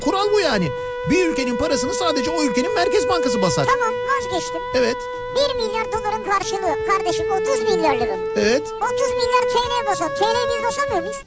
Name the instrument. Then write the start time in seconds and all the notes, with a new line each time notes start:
violin
0.00 B4
6.42 A4
8.82 B4
9.64 C#5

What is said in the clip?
kural bu yani. Bir ülkenin parasını sadece o ülkenin merkez bankası basar. Tamam vazgeçtim. Evet 1 milyar doların karşılığı kardeşim 30 milyar lira mı? evet 30 milyar TL basalım. TL'yi biz basamıyor muyuz?